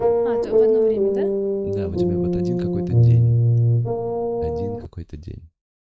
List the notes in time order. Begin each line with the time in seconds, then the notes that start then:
0.00 A#3
0.51 A3
0.95 G3
1.94 F3
2.90 A#2
3.84 A#3